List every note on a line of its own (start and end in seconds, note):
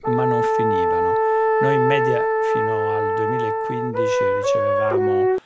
0.03 3.93 A4
3.93 4.43 B4
4.43 4.91 C#5
4.91 5.38 F#4